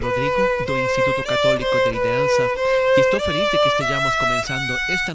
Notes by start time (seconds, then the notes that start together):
0.02 B4
0.66 C5
1.25 D5
1.60 C5
1.93 B4
2.55 C5
3.18 D5
3.80 E5
4.46 F#5